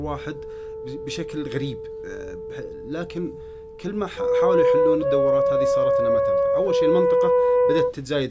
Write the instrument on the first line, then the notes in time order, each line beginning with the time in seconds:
horn
0.00 A4
4.17 B4
4.99 C#5
6.66 B4